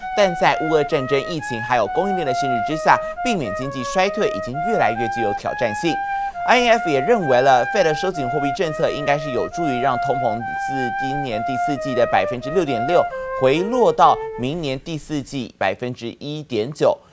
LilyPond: \new Staff \with { instrumentName = "flute" } { \time 4/4 \tempo 4 = 133 fis''4 f''4 dis''4 gis''4 | fis''4 f''4 dis''4 f''8 dis''8 | cis''4 dis''4 f''4 g''4 | gis''4 g''4 f''2 |
g''2 f''4 dis''4~ | dis''4 f''2 g''4~ | g''4 f''4 dis''4 d''8 dis''8 | f''4 c''4 ais'4 a'4 | }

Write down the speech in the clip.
但在乌俄战争、疫情还有供应链的限制之下，避免经济衰退已经越来越具有挑战性。IMF 也认为了，Fed 收紧货币政策应该是有助于让通膨自今年第四季的百分之六点六 回落到明年第四季百分之一点九。